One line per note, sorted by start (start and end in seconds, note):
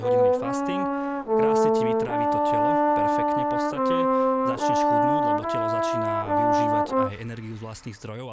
0.00 0.41 B3
0.41 1.24 C#4
1.24 2.08 A3
2.09 3.74 D4
3.74 4.57 C4
4.58 5.42 D4
5.42 6.25 E4
6.25 6.88 D4
6.89 7.10 C4